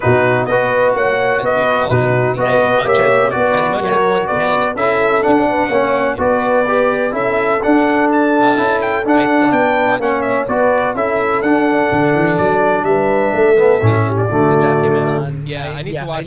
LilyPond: <<
  \new Staff \with { instrumentName = "trumpet" } { \time 4/4 \tempo 4 = 126 b'4 dis''4 fis''4 dis''4 | b'4 dis''4 e''4 d''4 | cis''4 d''4 e''4 fis''4~ | fis''4 d''2 e''4 |
fis''4 a''4. g''8 fis''4 | g''4 fis''8 e''8 d''4 e''4 | fis''2 d''4 e''4~ | e''4.~ e''16 d''2~ d''16 | }
  \new Staff \with { instrumentName = "horn" } { \time 4/4 fis'4 b'4 cis''4 b'4 | fis'4 b'4 cis''4 b'4 | ais'4 b'4 a'4. b'8 | cis''4 b'2 a'4~ |
a'1 | b'4 cis''4 b'4 a'4~ | a'2. b'4 | a'4. g'8 fis'2 | }
  \new Staff \with { instrumentName = "trombone" } { \time 4/4 dis'4 fis'2. | dis'4 fis'4 g'4 fis'4~ | fis'2 e'4 d'4 | cis'4 fis'4 g'4 e'4 |
d'2 e'4 d'4~ | d'4 cis'4 fis'4 e'4 | d'1~ | d'8 b8 cis'4 a2 | }
  \new Staff \with { instrumentName = "tuba" } { \time 4/4 b,4 b4 ais4 b4 | b,4 b4 ais4 b4 | fis4 b4 cis'4 d'4 | ais4 b2 cis'4 |
d'2 cis'4 d'4 | b4 ais4 b4 cis'4 | d'4 d8 e8 fis4 g4 | a4 a,4 d2 | }
>>